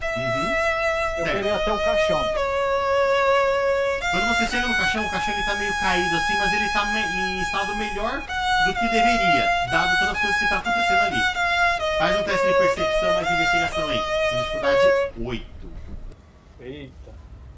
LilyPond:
\new Staff \with { instrumentName = "violin" } { \time 4/4 \tempo 4 = 127 e''2. dis''4~ | dis''4 cis''2.~ | cis''8 f''4 fis''4 gis''4.~ | gis''1~ |
gis''4. fis''4 f''4.~ | f''8 fis''4 gis''4 f''4 fis''8 | f''4 dis''4 cis''4 dis''4 | f''4 dis''2 cis''4 | }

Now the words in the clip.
Uhum. Eu Certo. quero ir até o caixão. Quando você chega no caixão, o caixão ele tá meio caído assim, mas ele tá em estado melhor do que deveria, dado todas as coisas que tá acontecendo ali. Faz um teste de percepção mais investigação aí, com dificuldade 8. Eita.